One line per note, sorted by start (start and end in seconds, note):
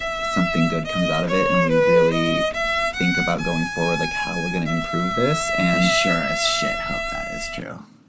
0.00 0.84 E5
0.84 1.26 D#5
1.28 1.69 C#5
1.69 2.11 B4
2.11 2.53 D#5
2.53 2.93 E5
2.93 3.35 F#5
3.38 4.65 G#5
4.65 7.61 E5